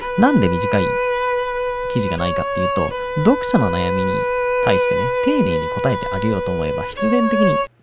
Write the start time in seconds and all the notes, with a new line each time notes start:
0.00 B4
2.18 C#5
2.90 B4
6.96 C#5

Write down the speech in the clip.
なんで短い記事がないかっていうと、読者の悩みに対してね、丁寧に答えてあげようと思えば必然的に